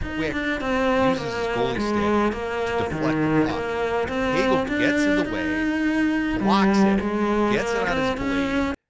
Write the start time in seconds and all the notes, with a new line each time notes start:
0.02 D#4
0.31 D4
0.61 C4
1.17 A#3
1.77 G#3
2.32 A#3
2.91 D#3
3.50 A#3
4.08 C4
4.68 D4
5.25 D#4
6.39 G3
7.00 G#3
7.57 A#3
7.89 C4
8.17 C#4